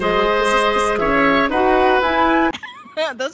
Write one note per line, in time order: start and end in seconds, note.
0.00 1.01 G#3
0.00 1.52 G#4
0.00 0.98 C5
0.00 0.97 D#5
0.97 1.49 C#4
0.97 1.50 C#5
0.97 1.48 E5
1.49 1.99 D#4
1.49 2.02 F#4
1.49 2.51 B4
1.49 2.01 F#5
2.01 2.51 E4
2.01 2.51 G#5